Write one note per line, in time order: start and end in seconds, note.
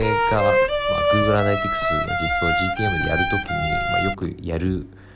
0.01 0.36 A#4
0.36 0.68 C5
0.68 1.37 D5
1.38 2.06 E5
2.06 2.75 F5
2.75 3.44 G5
3.47 4.14 F5